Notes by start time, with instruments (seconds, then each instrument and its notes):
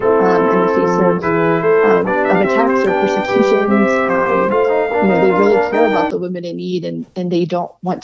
0.00 tuba A3, trombone C4, horn E4, trumpet A4
0.78 tuba F3, horn A4
1.21 tuba E3, trombone E4, horn G#4, trumpet B4
1.61 tuba A3, horn A4, trumpet C5
2.05 tuba B3, trombone D4, horn G4, trumpet D5
2.24 trumpet E5
2.34 trumpet F5
2.43 tuba C4, trombone C4, trumpet E5
2.68 trumpet C5
2.86 tuba B3, trombone D4, trumpet G5
3.24 tuba G3, trombone G4, horn B4
3.67 tuba C4, horn C5, trumpet E5
4.09 trumpet C5
4.27 tuba A#3
4.50 tuba A3, trombone F4, trumpet F5
4.68 trombone D#4
4.88 tuba A#3, trombone D4, horn A#4
5.08 tuba C4, trombone D#4
5.30 tuba D4, trombone F4
5.51 tuba A#3, trombone D4
5.71 tuba D#4, trombone D#4, trumpet G5
5.90 trombone D4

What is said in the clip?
um, in the face of, of, of attacks or persecutions, um, you know, they really care about the women in need and, and they don't want